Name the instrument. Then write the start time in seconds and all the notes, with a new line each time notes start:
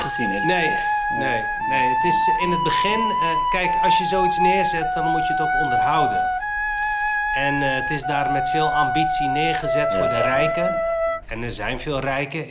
flute
0.00 G#5
1.59 A5
2.38 B5
3.62 A5
3.99 G#5
4.79 F#5
6.39 G#5
8.01 F#5
9.61 E5